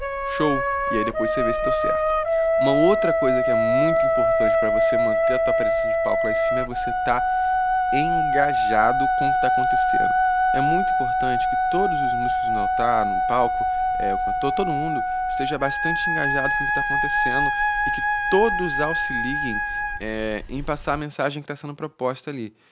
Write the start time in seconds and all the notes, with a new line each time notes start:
0.00 C#5
1.13 D#5
2.24 E5
6.69 F#5
15.58 G#5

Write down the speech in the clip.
Show! E aí depois você vê se deu certo. Uma outra coisa que é muito importante para você manter a tua presença de palco lá em cima é você estar tá engajado com o que está acontecendo. É muito importante que todos os músicos no altar, no palco, é, o cantor, todo mundo esteja bastante engajado com o que está acontecendo e que todos auxiliem é, em passar a mensagem que está sendo proposta ali,